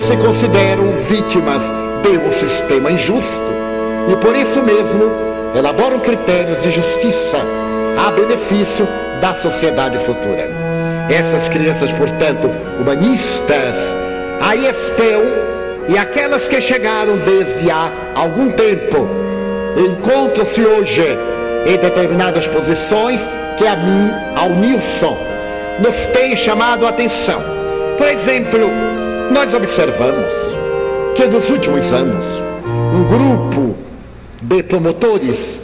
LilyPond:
<<
  \new Staff \with { instrumentName = "violin" } { \time 4/4 \tempo 4 = 57 a'4 cis''4 e''4 cis''4~ | cis''2 b'4 cis''4 | fis''2 gis''2 | fis''2 cis''4 dis''4~ |
dis''1 | d''4 g''2. | f''2 dis''4 f''8 dis''8 | d''4 c''2 ais'4 | }
  \new Staff \with { instrumentName = "clarinet" } { \time 4/4 e'4 a'4 b'4 a'4~ | a'2 b'4 a'4 | cis''4 b'2. | ais'8 gis'8 ais'2 b'4~ |
b'2 cis''4 b'4 | ais'2. c''4~ | c''4 ais'2 c''4~ | c''8 ais'4. a'4 f'4 | }
  \new Staff \with { instrumentName = "horn" } { \time 4/4 cis'4 e'2.~ | e'1~ | e'4 dis'4 e'4 dis'4 | cis'8 b8 cis'4 fis'2~ |
fis'2 ais'4 gis'4 | f'4 dis'2.~ | dis'4 d'4 g'4 f'4~ | f'8 g'16 gis'16 g'4 f'8 dis'8 d'4 | }
  \new Staff \with { instrumentName = "double bass" } { \time 4/4 a,4 a4 gis4 a4~ | a2 gis4 a4 | ais4 b4 e2 | fis2. b4~ |
b2 g4 gis4 | ais4 dis4 dis'8 d'8 c'8 ais8 | gis4 ais4 dis4 a4 | ais4 dis4 f4 ais,4 | }
>>